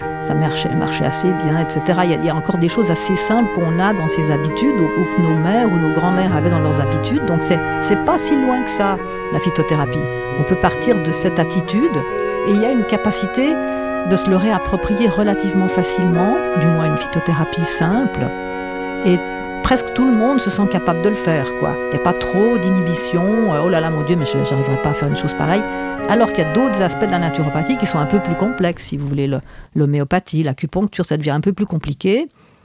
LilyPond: <<
  \new Staff \with { instrumentName = "trumpet" } { \time 4/4 \tempo 4 = 67 ais'2. c''4 | cis''4 c''4 ais'4 gis'4 | ais'4 b'4 cis''4 dis''4~ | dis''4 cis''4 fis''4 gis''4~ |
gis''4 fis''4 gis''2 | fis''2. dis''4~ | dis''2. e''4 | fis''4 dis''4 f''2 | }
  \new Staff \with { instrumentName = "flute" } { \time 4/4 g'2. gis'4 | ais'4. gis'4 g'8 dis'4 | g'4 gis'4 ais'4 b'4~ | b'4 ais'8 b'8 cis''4 dis''4 |
cis''8 b'8 ais'4 dis''4 cis''8 gis'8 | ais'2 cis''4 b'4~ | b'1 | ais'4 gis'2. | }
  \new Staff \with { instrumentName = "cello" } { \time 4/4 dis'1 | f'8 dis'2~ dis'16 cis'16 c'4 | dis'2 fis'2~ | fis'1 |
f'4 fis'2 f'4 | cis'2 fis'2~ | fis'2. gis'4 | cis'4. c'8 cis'4 c'4 | }
  \new Staff \with { instrumentName = "tuba" } { \time 4/4 dis2. gis4~ | gis8 g8 gis4 dis4 gis,4 | dis4 gis4 fis4 b,8 cis8 | dis8 e8 fis8 gis8 ais4 c'4 |
cis'4 dis'8 cis'8 b4 cis'4 | fis2 ais4 b4~ | b2 ais4 gis4 | fis4 gis4 cis2 | }
>>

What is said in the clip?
ça marchait, assez bien, etc. Il y, a, encore des choses assez simples qu'on a dans ces habitudes ou, que nos mères ou nos grands-mères avaient dans leurs habitudes. Donc c'est c'est pas si loin que ça la phytothérapie. On peut partir de cette attitude et il y a une capacité de se le réapproprier relativement facilement, du moins une phytothérapie simple. Et presque tout le monde se sent capable de le faire. quoi. Il n'y a pas trop d'inhibition. Euh, oh là là, mon Dieu, mais je n'arriverai pas à faire une chose pareille. Alors qu'il y a d'autres aspects de la naturopathie qui sont un peu plus complexes. Si vous voulez, l'homéopathie, l'acupuncture, ça devient un peu plus compliqué.